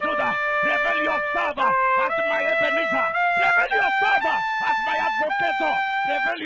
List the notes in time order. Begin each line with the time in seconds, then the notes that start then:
0.00 D5
1.58 C5
2.09 E5
3.13 F5
3.69 G5
4.20 A5
5.28 G5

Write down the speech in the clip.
Judah. Reveal yourself as my Ebenezer. Reveal yourself as my advocate. Reveal